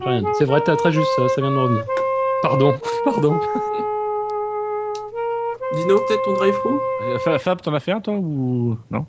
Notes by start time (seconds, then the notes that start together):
0.00 F#4
0.21 G#4
0.47 A#4
0.93 C5
1.38 C#5
1.86 C5
2.79 A#4
3.25 G#4
5.11 A#4
5.59 C5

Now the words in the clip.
J'ai rien dit. C'est vrai, t'as très juste, ça, ça vient de me revenir. Pardon, pardon. Dino, peut-être ton drive-through Euh, Fa- Fab, t'en as fait un, toi ou non?